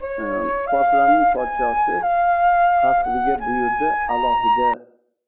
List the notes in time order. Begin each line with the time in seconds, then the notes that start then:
0.00 C#5
0.66 F5
1.36 G#5
2.01 F5
3.02 F#5
3.39 G#5
4.08 A#5